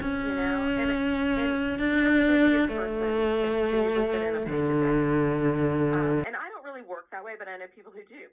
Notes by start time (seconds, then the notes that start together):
0.00 C#4
1.78 D4
2.68 A3
4.46 D3